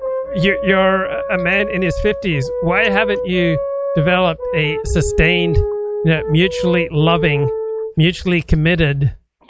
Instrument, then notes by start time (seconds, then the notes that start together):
horn
0.00 C5
0.25 C#5
2.31 B4
3.31 C#5
4.38 B4
4.62 A4
4.84 G#4
6.14 A4
6.40 B4
6.93 A4